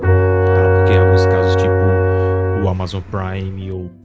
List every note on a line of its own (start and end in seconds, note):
0.00 2.70 F#2
0.00 2.72 A#3
0.00 2.69 C#4
0.00 2.71 F#4